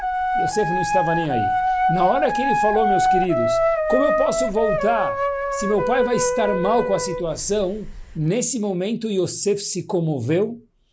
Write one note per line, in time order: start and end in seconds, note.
0.00 0.50 F#5
0.50 1.25 G#5
1.27 2.26 F#5
2.26 2.75 G#5
2.75 3.25 F#5
3.28 3.76 E5
3.76 4.25 D#5
4.25 4.50 E5
4.53 4.78 D#5
4.78 5.76 C#5
5.76 7.26 B4